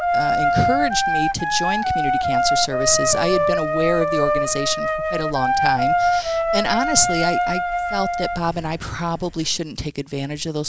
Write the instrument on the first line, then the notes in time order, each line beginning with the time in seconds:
flute
0.00 F5
0.89 G5
1.38 G#5
1.82 F#5
2.22 F5
2.69 D#5
3.12 D5
3.57 D#5
3.99 D5
4.43 D#5
5.34 G5
5.77 F5
6.22 E5
6.65 F5